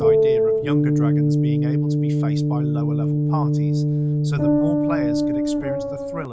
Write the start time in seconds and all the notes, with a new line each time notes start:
0.00 A3
0.62 D3
4.38 D4
5.61 C#4